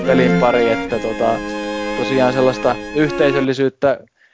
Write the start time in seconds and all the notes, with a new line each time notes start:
0.00 F3 C4 A4 F5
0.45 A#3 C#4 A#4
0.88 G#3 D#4 C5 G#5
3.03 C#4 F4 C#5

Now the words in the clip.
pelin pari, että tota, tosiaan sellaista yhteisöllisyyttä